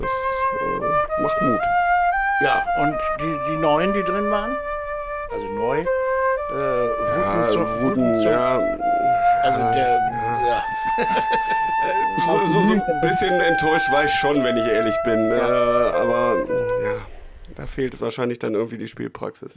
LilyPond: \new Staff \with { instrumentName = "flute" } { \time 4/4 \tempo 4 = 113 c''4. d''8 dis''4 f''4 | g''4 f''8 dis''8 d''2~ | d''2 ais'4 c''4 | d''2. e''4~ |
e''8 f''4. fis''4 gis''4 | a''1 | fis''4 g''2 e''4~ | e''4 d''4 c''4 b'4 | }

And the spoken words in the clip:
Das äh, macht Mut. Ja, und die, die Neuen, die drin waren, also neu, äh, Wuten, Ja, zum, Wuten, Wuten zum, ja, also der, ja. so, so, so ein bisschen enttäuscht war ich schon, wenn ich ehrlich bin. Äh, aber ja, da fehlt wahrscheinlich dann irgendwie die Spielpraxis.